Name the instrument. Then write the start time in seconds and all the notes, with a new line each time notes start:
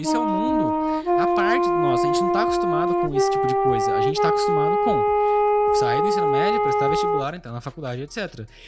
saxophone
0.00 D#4
1.02 F4
3.09 G4
4.12 G#4